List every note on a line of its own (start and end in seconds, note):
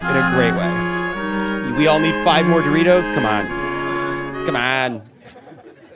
0.00 1.12 F3
0.00 0.59 C4
0.00 0.30 F4
0.00 0.54 G#4
0.30 0.59 F#4
0.55 1.16 F4
0.55 1.15 G#4
0.55 1.71 C#5
1.12 1.70 G3
1.12 2.31 D#4
1.12 1.72 A#4
1.72 2.30 G#3
1.72 4.61 G#4
1.72 2.27 C5
2.27 2.59 F3
2.27 2.87 F4
2.27 2.85 C#5
2.62 2.90 F#3
2.87 3.45 D#4
2.87 3.46 C5
2.93 3.46 G#3
3.46 4.61 C#3
3.46 4.31 F4
3.46 4.32 C#5
4.31 4.60 F#4
4.31 4.61 D#5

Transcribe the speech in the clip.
In a great way. We all need five more Doritos? Come on. Come on.